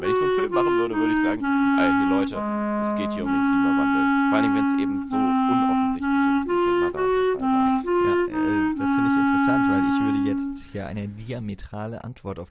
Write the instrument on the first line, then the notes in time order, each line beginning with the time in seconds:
clarinet
0.00 F#4
0.49 F4
0.89 D#4
1.39 C#4
2.30 G#3
3.22 C#4
5.07 C4
5.98 C#4
6.45 F4
6.93 F#4
7.36 C4
7.83 F4
8.28 D#4
8.74 C#4